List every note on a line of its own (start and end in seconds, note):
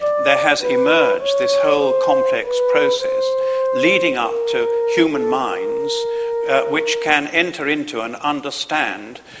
0.00 0.60 D5
0.60 1.19 B4
1.19 1.78 C#5
1.78 2.38 C5
2.41 2.98 B4
2.98 4.18 C5
4.21 5.10 A#4
5.10 5.40 A4
5.41 7.20 A#4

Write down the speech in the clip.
there has emerged this whole complex process leading up to human minds uh, which can enter into and understand